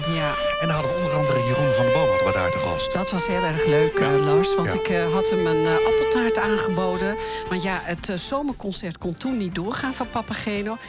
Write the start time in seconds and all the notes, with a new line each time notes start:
0.00 D5
0.78 C5
3.13 A#4
3.55 A4
3.93 G4
4.68 A4